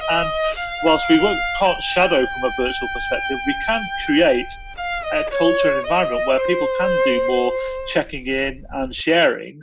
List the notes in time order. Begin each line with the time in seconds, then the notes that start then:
0.00 D#5
0.55 F5
1.64 G5
4.77 F5
5.03 D#5
5.31 C#5
5.84 D#5
6.36 C5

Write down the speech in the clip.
And whilst we won't, can't shadow from a virtual perspective, we can create a culture and environment where people can do more checking in and sharing.